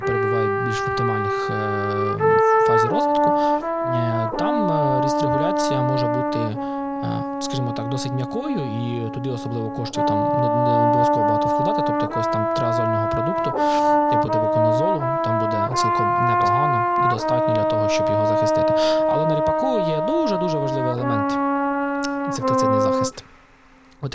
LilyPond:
\new Staff \with { instrumentName = "trombone" } { \time 4/4 \tempo 4 = 83 g'2. a'4 | d'4 e'4 d'2~ | d'4 cis'2.~ | cis'4.~ cis'16 d'2~ d'16~ |
d'8. e'2 d'4 dis'16~ | dis'8. e'4 f'2 dis'16~ | dis'1~ | dis'4 cis'2 c'4 | }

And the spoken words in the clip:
перебуває більш в оптимальних е, фазі розвитку. Е, там ріст регуляція може бути, скажімо так, досить м'якою, і туди особливо коштів там не, обов'язково багато вкладати, тобто якогось там триазольного продукту, типу тибуконазолу, там буде цілком непогано і достатньо для того, щоб його захистити. Але на ріпаку є дуже-дуже важливий елемент інсектицидний захист. От